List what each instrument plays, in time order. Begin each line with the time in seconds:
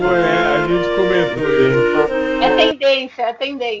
0.00 cello A3, clarinet F4 F5, viola C5
0.69 cello A#3, viola A#4, clarinet D5
1.38 cello D#4, clarinet G4 A#4
1.71 cello D4, clarinet F4
2.07 cello C4, clarinet D#4 C5
2.43 viola A4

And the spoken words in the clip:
Pô, é, a gente comentou Sim. isso. É tendência, é tendência.